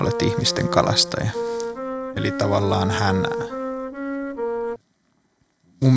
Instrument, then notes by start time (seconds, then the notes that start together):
bassoon
0.01 A#3
0.42 F3
1.32 A#3
1.74 C4
2.14 C#4
2.60 A3
3.05 A#3
3.48 C4
3.91 C#4
4.36 A#3